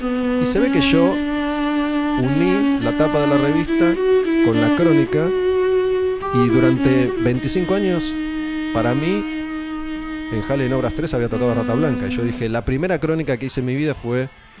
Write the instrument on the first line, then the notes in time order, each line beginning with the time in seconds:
viola
0.00 B3
0.55 C#4
1.10 D4
2.23 C#4
2.81 D4
3.68 E4
3.95 F#4
4.25 E4
4.53 D4
4.79 E4
5.06 F#4
6.21 G4
6.48 E4
6.76 C#4
7.06 F#4
7.16 E4
7.35 D#4
11.30 B3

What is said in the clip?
Y se ve que yo uní la tapa de la revista con la crónica y durante 25 años, para mí, en Halle en Obras 3 había tocado Rata Blanca. Y yo dije, la primera crónica que hice en mi vida fue